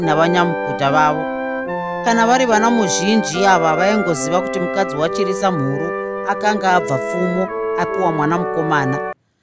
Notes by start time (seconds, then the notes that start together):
0.00 G3 D4 B4 G5
0.81 C4 E4 C5
1.64 F3 F4 A5
2.06 E4
2.47 G3 D4 B4 G5
3.10 C5
3.33 B3 G4 D5 F5
4.14 C4 C5 E5
4.98 G3 B4 D5
6.65 G#3 E4 E5
7.48 A3 A4 C#5
7.88 G3
8.31 F#3 F#4 D5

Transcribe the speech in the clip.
navanyamukuta vavo kana vari vana muzhinji ava vaingoziva kuti mukadzi wachirisa mhuru akanga abva pfumo apiwa mwana mukomana.